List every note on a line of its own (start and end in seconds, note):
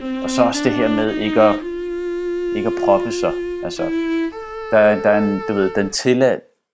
0.00 0.53 C4
0.53 1.06 D4
1.06 1.60 D#4
1.60 3.76 F4
3.77 4.31 E4
4.31 5.93 A4